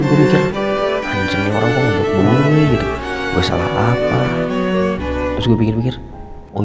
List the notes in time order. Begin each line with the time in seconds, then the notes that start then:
0.00 F#3 F#4 C5 A5
0.50 G3 G4 B4 D5
0.80 A3
1.01 B3 D4 G5
1.25 C#4
1.51 D4 A4 F#5
2.00 A3 E5
2.25 B4
2.49 C#4 A4
2.74 G4
2.99 A#3 F#4 F#5
3.50 B3 D5
3.99 D3 B3
4.27 E3
4.48 F#3 C#5
4.72 A#3
4.98 B2 D4 B4